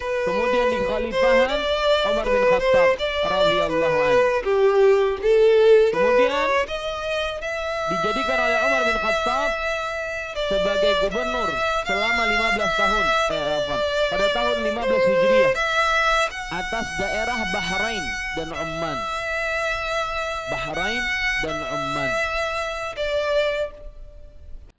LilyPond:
\new Staff \with { instrumentName = "violin" } { \time 4/4 \tempo 4 = 81 b'4. c''8 d''4 b'8 c''8 | d''4 b'4 g'4 a'4 | b'8 cis''8 dis''4 e''2~ | e''2 d''4 e''4 |
f''4 e''4 d''2 | c''4 e''4 fis''2~ | fis''4 e''2. | fis''4 e''2 d''4 | }